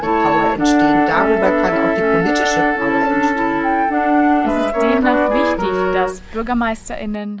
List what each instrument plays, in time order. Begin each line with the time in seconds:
0.00 bassoon A3, clarinet E4, oboe C#5, flute A5
0.55 clarinet D4, bassoon D4, oboe A4, flute F#5
1.11 bassoon A3, clarinet C#4, flute E5
1.39 bassoon B3, clarinet D4
1.68 bassoon C#4, clarinet E4
1.94 bassoon A3, clarinet C#4
2.21 clarinet D4, bassoon D4, flute F#5
2.75 bassoon C#4, clarinet E4, flute A5
3.06 clarinet D4
3.33 clarinet E4
3.63 flute G5
3.88 clarinet D4, bassoon D4, flute F#5
4.45 bassoon G#3, oboe B4, flute E5
4.72 bassoon A#3, clarinet C#4, oboe C#5
5.00 bassoon B3, clarinet D4, oboe F#4, flute D5
5.29 clarinet E4, oboe G#4
5.56 bassoon F#3, clarinet F#4, oboe A#4, flute C#5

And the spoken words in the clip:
die Power entstehen, darüber kann auch die politische Power entstehen. Es ist demnach wichtig, dass Bürgermeisterinnen,